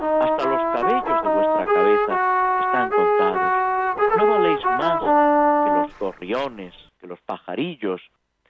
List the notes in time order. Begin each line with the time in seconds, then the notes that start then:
0.00 D#4
0.40 E4
0.81 F#4
1.06 E4
1.23 D#4
1.67 G#4
2.09 F#4
2.91 G#4
3.33 F#4
3.98 G#4
4.10 A4
4.17 G#4
4.63 F#4
4.80 E4
5.05 D4